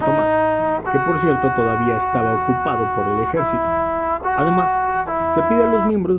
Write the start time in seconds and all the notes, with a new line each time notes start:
0.00 D#4
0.85 F#4
3.36 E4
4.23 F#4
5.06 E4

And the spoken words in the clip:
Tomás, que por cierto todavía estaba ocupado por el ejército. Además, se pide a los miembros